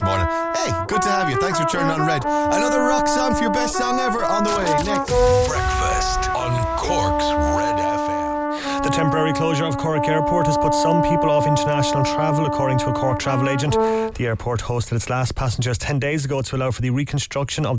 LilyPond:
\new Staff \with { instrumentName = "trombone" } { \time 4/4 \tempo 4 = 136 e'2 fis'4 g'8 e'8 | cis'8 fis'8 d'2.~ | d'8 fis'4 e'4 d'8 cis'8 b8~ | b8 fis'2 e'4 d'8~ |
d'2.~ d'8 cis'8~ | cis'2~ cis'8 d'4.~ | d'1~ | d'2 cis'4 a4 | }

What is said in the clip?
morning. Hey, good to have you. Thanks for turning on red. Another rock song for your best song ever on the way. Next. Breakfast on Cork's Red FM. The temporary closure of Cork Airport has put some people off international travel, according to a Cork travel agent. The airport hosted its last passengers 10 days ago to allow for the reconstruction of